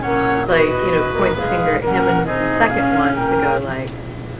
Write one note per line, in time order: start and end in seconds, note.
0.00 0.47 A#3
0.00 0.45 C#4
0.00 0.46 C#5
0.00 0.46 F#5
0.45 1.13 B3
0.45 1.34 F#4
0.45 1.81 B4
0.45 1.35 D#5
1.13 1.35 A#3
1.35 1.81 G#3
1.35 1.80 G#4
1.35 1.81 F5
1.81 2.25 A#3
1.81 2.25 C#4
1.81 2.25 A#4
1.81 2.25 F#5
2.25 2.70 C4
2.25 2.70 D#4
2.25 3.15 G#4
2.25 2.69 D#5
2.69 3.59 C#4
2.69 3.17 C#4
2.69 3.13 F5
3.14 3.59 A#3
3.14 3.59 A#4
3.14 3.59 G5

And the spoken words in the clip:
Like, you know, point the finger at him, and the second one to go, like,